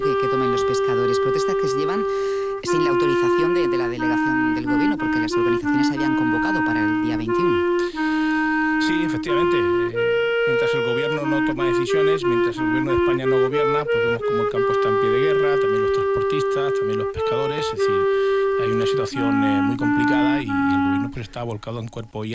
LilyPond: \new Staff \with { instrumentName = "clarinet" } { \time 4/4 \tempo 4 = 91 g'1 | f'2 dis'4 d'8 dis'8 | f'8 d'8 dis'2 f'4 | dis'2 f'4 ais'4~ |
ais'4 dis'8 f'8 g'8 f'8 dis'8 f'8 | g'8 a'8 ais'8 gis'8 g'2~ | g'2 a'4 g'4~ | g'4 cis'4 d'4 cis'4 | }